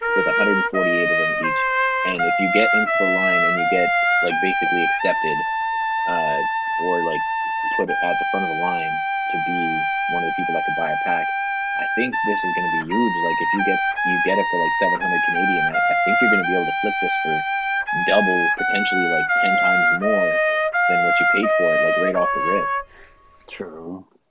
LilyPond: \new Staff \with { instrumentName = "trumpet" } { \time 4/4 \tempo 4 = 84 ais'4 dis''4 c''4 f''4 | e''4 f''4 g''4 a''4~ | a''2. g''4~ | g''1~ |
g''4 a''4 ais''4 g''8 gis''8 | ais''4 gis''8 g''8 f''4 g''4~ | g''4 gis''4 fis''4 f''4 | dis''4 f''4 dis''4 cis''4 | }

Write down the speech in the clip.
with 148 of them each. And if you get into the line and you get like basically accepted, uh, or like put at the front of the line to be one of the people that could buy a pack. I think this is going to be huge. Like if you get you get it for like 700 Canadian, I, I think you're going to be able to flip this for double, potentially like 10 times more than what you paid for it, like right off the rip, true.